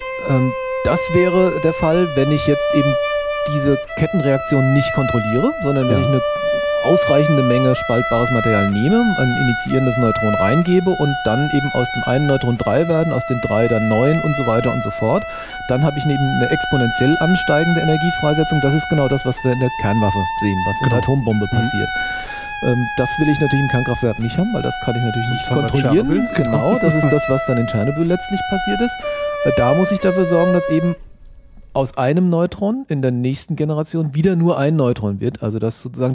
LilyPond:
\new Staff \with { instrumentName = "violin" } { \time 4/4 \tempo 4 = 62 c''2 d''2 | e''2 d''2 | e''4 fis''4 e''4 fis''4~ | fis''4 e''2. |
fis''1 | a''2 fis''4 gis''4~ | gis''4 fis''2 e''4~ | e''4 fis''4 d''4 cis''4 | }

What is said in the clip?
Ähm, das wäre der Fall, wenn ich jetzt eben diese Kettenreaktion nicht kontrolliere, sondern wenn Ja. ich eine ausreichende Menge spaltbares Material nehme, ein initiierendes Neutron reingebe und dann eben aus dem einen Neutron drei werden, aus den drei dann neun und so weiter und so fort, dann habe ich eben eine exponentiell ansteigende Energiefreisetzung. Das ist genau das, was wir in der Kernwaffe sehen, was in Genau. der Atombombe passiert. Ähm, das will ich natürlich im Kernkraftwerk nicht haben, weil das kann ich natürlich nicht Sonst wir kontrollieren. Genau. Genau, das ist das, was dann in Tschernobyl letztlich passiert ist. Äh, Da muss ich dafür sorgen, dass eben aus einem Neutron in der nächsten Generation wieder nur ein Neutron wird, also dass sozusagen